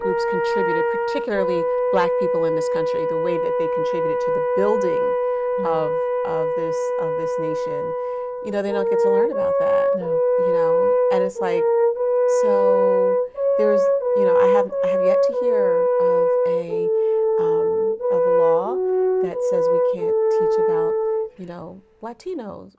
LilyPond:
\new Staff \with { instrumentName = "horn" } { \time 4/4 \tempo 4 = 90 ais'2 b'2~ | b'1~ | b'1~ | b'4 ais'4 cis''4 b'4~ |
b'4 ais'4 b'2 | cis''4 b'4 cis''4 b'4~ | b'4 a'2 b'4 | fis'4 b'4 a'2 | }